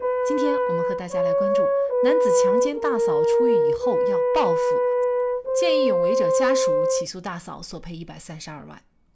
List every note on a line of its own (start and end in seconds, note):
0.00 1.05 B4
1.10 1.89 C#5
1.89 2.71 B4
2.73 3.80 A#4
3.80 5.43 B4
5.44 7.07 C5